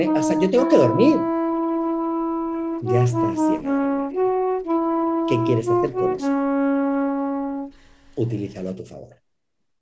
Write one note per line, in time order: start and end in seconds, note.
0.00 0.51 D#4
0.51 2.81 E4
2.82 3.07 F#4
3.09 3.34 E4
3.34 3.59 D#4
3.60 4.11 C#4
4.11 4.62 F#4
4.62 5.62 E4
5.62 5.88 F4
5.91 6.16 F#4
6.16 7.70 C#4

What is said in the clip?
él, o sea, yo tengo que dormir. Ya estás llena de adrenalina. ¿Qué quieres hacer con eso? Utilízalo a tu favor.